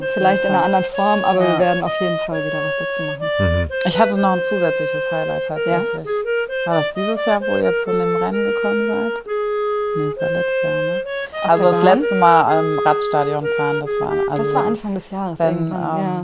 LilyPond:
\new Staff \with { instrumentName = "clarinet" } { \time 4/4 \tempo 4 = 130 c''2 cis''4 dis''8 cis''8 | dis''4 cis''2 d''4 | c''8 b'8 c''2. | ais'4 gis'8 ais'8 c''8 d''8 dis''8 d''8 |
c''8 ais'8 a'4 ais'2 | gis'2 c''2 | cis''8 dis''8 gis'4 ais'4 gis'4~ | gis'4 ais'4 gis'8 g'8 gis'4 | }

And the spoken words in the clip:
Auf Vielleicht jeden in einer anderen Form, aber ja. wir werden auf jeden Fall wieder was dazu machen. Mhm. Ich hatte noch ein zusätzliches Highlight tatsächlich. Ja? War das dieses Jahr, wo ihr zu einem Rennen gekommen seid? Nee, das war letztes Jahr, ne? Also das letzte Mal ähm, Radstadion fahren, das war also Das war Anfang des Jahres. Wenn, ähm, ja.